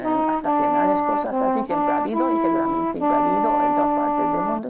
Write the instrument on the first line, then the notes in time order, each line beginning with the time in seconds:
saxophone
0.00 D#4
0.41 D4
1.28 C4
1.66 D4
2.09 E4
2.96 D4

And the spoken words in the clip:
hasta 100 años, cosas así, siempre ha habido y seguramente siempre ha habido en todas partes del mundo